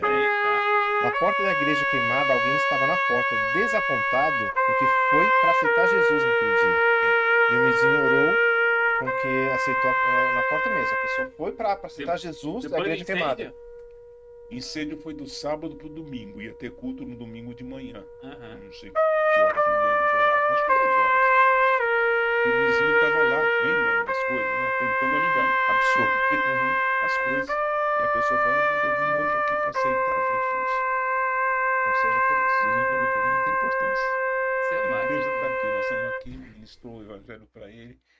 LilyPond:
\new Staff \with { instrumentName = "trumpet" } { \time 4/4 \tempo 4 = 53 gis'4 cis''2. | c''4 ais'2. | c''2 ais'2~ | ais'1~ |
ais'8. dis''8 d''4 c''4 ais'8.~ | ais'4~ ais'16 c''2~ c''8.~ | c''16 d''2 c''4.~ c''16~ | c''1 | }